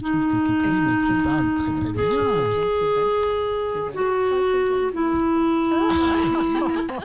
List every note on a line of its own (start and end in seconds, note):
0.00 1.94 D#4
1.94 3.91 G#4
3.93 4.92 F#4
4.93 6.89 E4